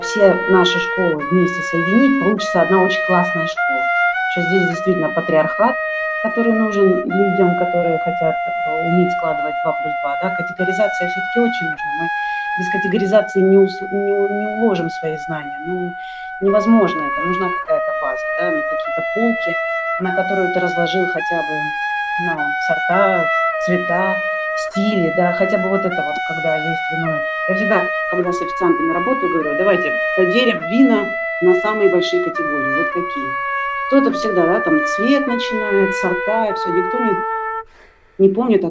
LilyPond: \new Staff \with { instrumentName = "trumpet" } { \time 4/4 \tempo 4 = 51 ais'4 cis''4 dis''4 f''8 fis''8 | dis''2 f''2~ | f''4 fis''4 gis''4 fis''4~ | fis''2 cis''4 dis''4 |
e''4 fis''4 gis''4 fis''8 e''8 | dis''4 e''4 fis''4 dis''4 | cis''4 dis''4 e''4. d''8 | cis''4 d''4 b'4 a'4 | }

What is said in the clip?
все наши школы вместе соединить, получится одна очень классная школа. Что здесь действительно патриархат, который нужен людям, которые хотят э, уметь складывать 2 плюс 2. Да? Категоризация все-таки очень нужна. Мы без категоризации не, ус, не, не уложим свои знания. Ну, невозможно это. Нужна какая-то база, да? ну, какие-то полки, на которую ты разложил хотя бы ну, сорта, цвета, стили, да, хотя бы вот это вот, когда есть вино. Я всегда, когда с официантами работаю, говорю, давайте поделим вина на самые большие категории. Вот какие– кто-то всегда, да, там цвет начинает, сорта и все. Никто не, не помнит о